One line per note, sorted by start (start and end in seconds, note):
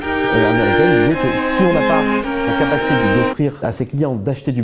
0.00 0.56 D#4
0.00 0.57 G4
0.00 1.12 A#4
0.00 1.10 G5
0.56 1.11 D4
0.56 1.11 F4
1.10 1.69 C4
1.10 1.67 D#4
1.10 2.23 C5
1.10 2.21 G#5
1.69 2.23 G#3
1.69 2.23 C4
2.22 2.78 A#3
2.22 2.77 C#4
2.22 3.33 A#4
2.22 3.33 G5
2.77 3.33 C4
2.77 3.33 D#4